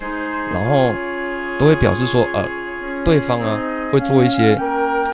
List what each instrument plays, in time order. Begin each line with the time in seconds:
0.00 bassoon G#3, clarinet D#4, oboe G#4, flute C5
0.59 bassoon C#3, clarinet F4, flute C#5
2.79 bassoon C#4
3.38 bassoon C4, clarinet D#4, flute D#5
3.94 clarinet C#4, bassoon C#4, flute F5
4.57 bassoon A#3, oboe A#4, flute G5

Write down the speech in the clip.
然后都会表示说，呃，对方啊会做一些